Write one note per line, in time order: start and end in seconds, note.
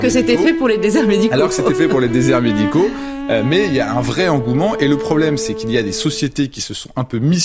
0.00 0.65 E4
0.65 1.35 A3
1.35 2.05 F#4
2.08 2.43 E4
2.43 2.74 D4
2.74 4.13 C#4
4.16 6.25 A3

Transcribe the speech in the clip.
Alors que c'était fait pour les déserts médicaux. Alors que c'était fait pour les déserts médicaux. Euh, mais il y a un vrai engouement. Et le problème, c'est qu'il y a des sociétés qui se sont un peu mises